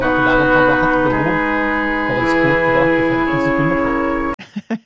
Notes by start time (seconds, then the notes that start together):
0.00 B3 D#4 F#4 B4
1.10 G#3 G#4
2.15 E3 E4
3.26 C#3 C#5
3.82 A#4